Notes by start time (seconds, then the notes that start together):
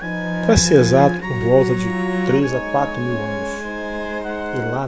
0.00 F3 D#4 B4 G#5
0.63 F4
1.21 F#3 F#4 C#5 A#5
1.82 F4
2.41 G#3 D#4 G#5
3.00 C#4
3.59 D#4 C5
4.22 F#5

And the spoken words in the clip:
Para ser exato, por volta de 3 a 4 mil anos. E lá